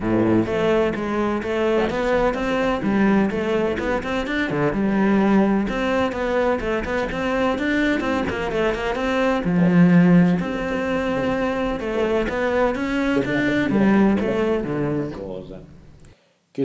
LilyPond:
\new Staff \with { instrumentName = "cello" } { \time 4/4 \tempo 4 = 127 a,4 a4 gis4 a4 | b4 c'4 g4 a4 | b8 c'8 d'8 d8 g2 | c'4 b4 a8 b8 c'4 |
d'4 c'8 ais8 a8 ais8 c'4 | f2 c'2~ | c'4 a4 b4 cis'4 | d'4 g4 a4 d4 | }